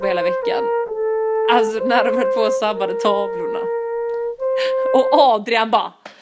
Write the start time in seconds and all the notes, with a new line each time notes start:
0.00 C5
0.42 A#4
0.87 A4
1.76 C5
2.66 A#4
4.38 C5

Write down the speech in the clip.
på hela veckan. Alltså när de höll på och sabbade tavlorna. Och Adrian bara,